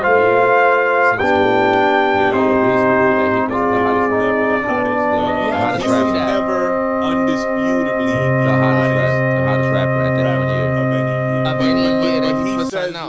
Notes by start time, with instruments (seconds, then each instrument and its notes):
0.00 tuba A3, trombone F4, horn C5, trumpet F5
1.16 tuba B3, trombone D4, horn G4, trumpet G5
2.32 tuba C4, trombone D#4, trumpet C5
3.49 trombone F4, horn G#4, trumpet D5
4.09 trombone D#4
4.62 trombone D4, horn G4
4.68 tuba B3
5.25 trumpet D#5
5.51 trumpet F5
5.81 tuba C4, trombone C4, trumpet D#5
8.13 tuba C3
11.56 tuba C4